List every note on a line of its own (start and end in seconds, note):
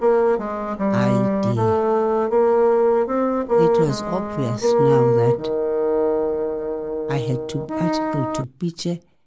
0.00 0.38 A#3
0.38 0.76 G#3
0.78 1.55 G3
1.55 2.29 A3
2.29 3.06 A#3
3.06 3.44 C4
3.48 3.86 A#3
3.86 4.60 G#3
4.60 5.37 A#3
5.37 7.67 D#3
7.67 8.44 D#4